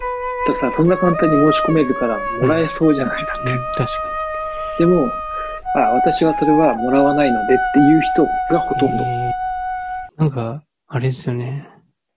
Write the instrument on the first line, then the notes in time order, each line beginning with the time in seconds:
flute
0.00 B4
0.86 C#5
1.13 D#5
1.68 C#5
2.81 D#5
5.62 F#5
6.19 G#5
6.75 F#5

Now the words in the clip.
らさ、そんな簡単に申し込めるから、もらえそうじゃない？だって。うん確かに。でも、あ、私はそれはもらわないのでっていう人がほとんど。ええなんか、あれですよね。